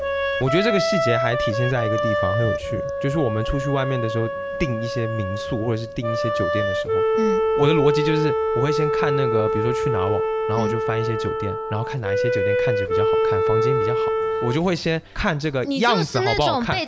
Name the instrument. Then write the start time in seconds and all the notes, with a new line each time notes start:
clarinet
0.00 C#5
0.45 E5
1.30 D5
1.51 C#5
1.73 D5
2.59 C#5
6.01 D5
6.85 A4
12.03 B4
12.88 A4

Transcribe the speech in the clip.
我觉得这个细节还体现在一个地方，很有趣，就是我们出去外面的时候订一些民宿或者是订一些酒店的时候，嗯，我的逻辑就是我会先看那个，比如说去哪儿网，然后我就翻一些酒店，然后看哪一些酒店看着比较好看，房间比较好，我就会先看这个你样子就是那好不好看种被。